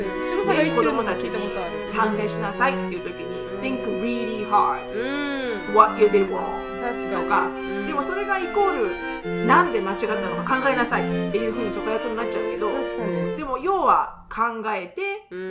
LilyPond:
<<
  \new Staff \with { instrumentName = "violin" } { \time 4/4 \tempo 4 = 143 b'4. cis''8 dis''2~ | dis''4 cis''2 dis''4~ | dis''1~ | dis''4 fis''4 f''4 e''4~ |
e''2 g''4 e''4 | f''4 g''4 f''4 d''4~ | d''4 g''4 f''8 dis''8 d''8 dis''8 | d''4 c''4 d''4 c''4 | }
  \new Staff \with { instrumentName = "violin" } { \time 4/4 fis'4 gis'8 ais'8 b'2~ | b'2 ais'4 b'4~ | b'1~ | b'2. g'4~ |
g'1 | a'4 ais'4 a'4 ais'4~ | ais'2 a'4 f'4~ | f'8 ais'8 a'4 ais'4. a'8 | }
  \new Staff \with { instrumentName = "viola" } { \time 4/4 dis'4 e'4 fis'2 | gis'2 fis'2~ | fis'1~ | fis'4 d'2 c'4~ |
c'1~ | c'8 f'4 e'8 f'2 | ais4 dis'8 d'8 c'4 ais8 c'8 | d'8 dis'8 f'2~ f'8. dis'16 | }
  \new Staff \with { instrumentName = "cello" } { \time 4/4 b4 e4 b,4 b8 ais8 | gis8 fis8 e4 fis4 b,4~ | b,1~ | b,4 b4 g4 c'4~ |
c'1 | a8 d'8 ais8 c'8 f4 ais4 | g8 f8 dis4 f4 ais,4 | ais4 a4 ais4 f4 | }
>>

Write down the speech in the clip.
うんシロさんが言ってるのもね子供たち聞いたこにとある。反省しなさいっていう時に、うん think really hard うん。what you did wrong 確かに。とか、うんでもそれがイコールなんで間違ったのか考えなさいっていうふうに直訳になっちゃうけど確かに。でも要は考えてうん。